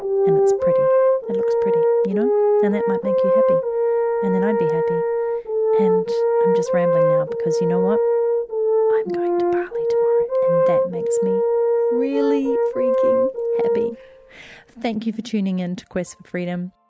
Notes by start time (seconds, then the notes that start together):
0.00 G4
0.58 C5
1.22 A#4
2.10 G#4
2.71 A#4
3.03 C5
3.62 A#4
5.45 A4
6.05 A#4
6.65 C5
7.27 A#4
8.49 A4
9.05 F4
9.71 A#4
10.28 C5
10.91 A#4
12.11 A4
12.44 A#4
12.72 C5
13.34 A#4